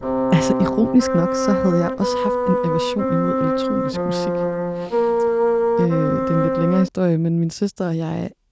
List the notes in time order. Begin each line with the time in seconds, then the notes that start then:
0.00 C3
0.98 C4
1.99 B3
2.96 C4
3.92 F3
4.90 A#3
5.88 C4